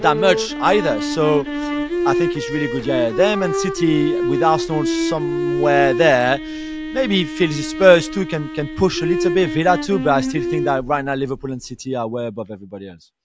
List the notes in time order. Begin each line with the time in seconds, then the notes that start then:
0.00 A3
0.49 D4
1.19 C#4
1.45 D4
1.89 F4
2.35 A#4
2.85 E4
3.09 F#4
3.31 G4
3.75 F4
4.69 E4
5.17 F4
6.13 D#4
8.94 F4
9.38 D#4
9.66 D4
9.88 C4
10.33 F4